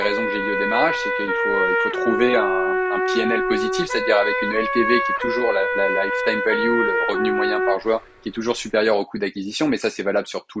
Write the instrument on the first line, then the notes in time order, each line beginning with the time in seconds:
trumpet
0.00 B4
1.27 A#4
1.93 F#4
3.89 B4
4.52 C#5
5.20 B4
6.49 A#4
7.13 F#4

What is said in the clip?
raisons que j'ai dit au démarrage, c'est qu'il faut, il faut trouver un, un PNL positif, c'est-à-dire avec une LTV qui est toujours la, la, lifetime value, le revenu moyen par joueur, qui est toujours supérieur au coût d'acquisition, mais ça c'est valable sur tous